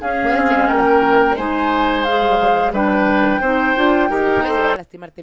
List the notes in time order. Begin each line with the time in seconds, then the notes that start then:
0.00 C#4 G#4 F5
0.35 C4
0.67 A#3 A#4 G5
1.36 G#3 D#4 C5 G#5
2.03 G#4 F5
2.71 G3 D4 B4 G5
3.40 C4 D#4 C5
3.76 D4 F4
4.08 D#4 G4 A#4
4.43 A4 C5